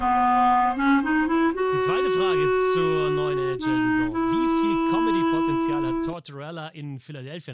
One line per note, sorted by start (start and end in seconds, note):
0.00 0.76 B3
0.76 1.02 C#4
1.03 1.27 D#4
1.27 1.52 E4
1.53 3.59 F#4
3.59 4.10 D#4
4.10 6.13 E4